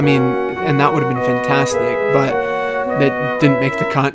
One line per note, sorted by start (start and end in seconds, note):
0.00 0.57 A#3
0.00 0.55 C#4
0.00 0.57 F#4
0.00 1.14 F#5
0.55 1.14 F#3
0.55 1.68 F#4
0.55 1.15 A#4
1.14 1.71 B3
1.14 2.28 B4
1.14 1.71 D#5
1.69 1.98 A#3
1.69 2.25 G#4
1.69 2.28 E5
1.98 2.27 G#3
2.28 2.84 A#3
2.28 3.39 F#4
2.28 3.13 C#5
2.28 2.84 F#5
2.84 3.41 B3
2.84 3.41 D#5
3.15 3.69 B4
3.39 3.97 C#4
3.39 3.95 E4
3.39 3.97 E5
3.69 3.97 A#4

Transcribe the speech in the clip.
mean, and that would have been fantastic, but that didn't make the cut,